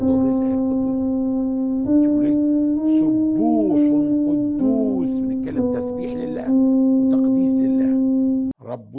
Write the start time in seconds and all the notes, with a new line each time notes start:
0.00 C4
1.85 D4
2.76 D#4
3.68 D4
4.58 C4
5.55 B3
6.45 C4